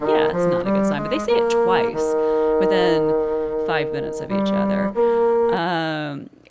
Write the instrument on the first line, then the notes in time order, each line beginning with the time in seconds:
bassoon
0.00 D#3
0.32 F3
0.64 G3
0.95 G#3
1.28 A#3
1.92 D#3
4.28 G3
4.94 A#3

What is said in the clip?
Yeah, it's not a good sign." But they say it twice within five minutes of each other um